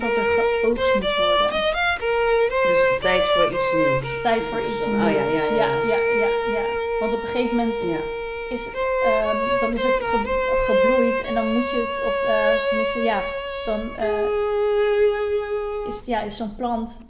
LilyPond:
\new Staff \with { instrumentName = "violin" } { \time 4/4 \tempo 4 = 120 ais'4. c''8 d''4 dis''8 f''8 | ais'4 c''4 d''4 c''4 | ais'1~ | ais'1~ |
ais'4. c''4 cis''4 c''8 | ais'8 c''2 cis''4.~ | cis''1 | gis'1 | }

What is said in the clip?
dat er geoogst moet worden. Dus tijd voor iets nieuws. Tijd voor Dus iets dan- nieuws. Oh ja, ja, ja. ja, ja. Want op een gegeven moment Ja. is het, ehm, dan is het ge- gebloeid en dan moet je het, of eh, tenminste, ja, dan eh, is, ja, is zo'n plant,